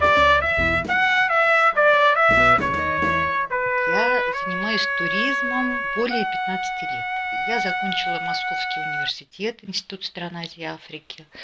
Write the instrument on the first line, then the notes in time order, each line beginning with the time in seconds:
trumpet
0.00 D5
0.41 E5
0.88 F#5
1.29 E5
1.75 D5
2.15 E5
2.60 C#5
3.50 B4
4.33 C#5
6.09 F#5